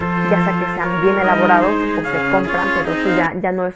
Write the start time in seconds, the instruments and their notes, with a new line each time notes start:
0.00 cello F3 F4, trumpet A4 C5
0.81 cello A#3, trumpet A#4 C#5
1.03 cello G#3
1.22 cello G3 D#4, trumpet D#5
1.60 cello G#3, trumpet G#4 C5
2.03 cello C#3 C#4, trumpet F5
2.45 cello C#4 F4, trumpet C#5
2.84 cello C4 D#4, trumpet D#5
3.04 trumpet F5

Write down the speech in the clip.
ya sea que sean bien elaborados o se compran, pero esto ya, ya no es